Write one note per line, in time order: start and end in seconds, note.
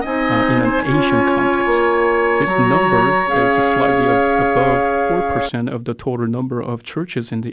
0.00 0.83 C4
0.00 0.85 D#4
0.00 0.61 D#5
0.00 2.47 G#5
0.64 0.83 C5
0.83 1.65 C#4
0.83 2.48 F4
0.83 5.49 C#5
1.66 2.45 A#3
2.45 3.26 F#3
2.45 3.27 F#4
2.45 3.28 A#5
3.26 5.49 C#4
3.26 5.49 G#4
3.26 5.49 F5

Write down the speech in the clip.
uh, in an Asian context. This number is slightly ab- above 4% of the total number of churches in the